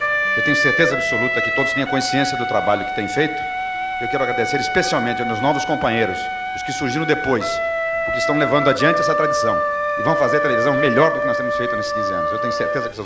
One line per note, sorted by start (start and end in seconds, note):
0.00 0.90 D5
0.90 1.83 E5
1.85 7.39 F#5
7.39 8.78 E5
8.78 12.93 D5